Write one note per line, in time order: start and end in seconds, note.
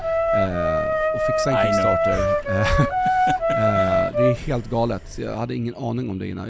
0.00 0.48 E5
0.49 1.45 D#5
1.45 2.16 E5
2.16 2.41 D5
2.44 2.89 C#5
2.89 3.38 F#5
3.39 4.11 E5
4.13 4.37 D5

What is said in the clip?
Eh, och fixa en Kickstarter. Eh, eh, det är helt galet. Jag hade ingen aning om det innan.